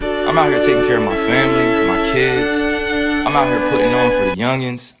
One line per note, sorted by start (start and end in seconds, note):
0.00 1.07 D4
0.00 1.07 F#4
0.00 3.28 A4
0.00 1.10 D5
1.07 2.19 C#4
1.07 2.17 E4
1.07 2.19 E5
2.18 4.34 D4
2.18 3.25 D4
2.18 3.27 F#5
3.25 4.34 B3
3.25 4.34 B4
3.25 4.34 G#5